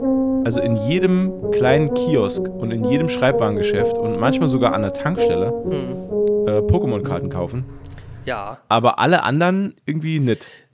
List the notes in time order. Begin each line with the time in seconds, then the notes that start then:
0.00 C4
0.52 C#4
0.95 F#3
1.43 G#3
1.66 A#3
1.88 B3
2.34 F#3
2.81 B3
3.30 A#3
3.53 G#3
3.77 A#3
4.22 C4
4.66 C#4
5.17 A#3
5.64 F#3
6.09 G#3
7.02 C#3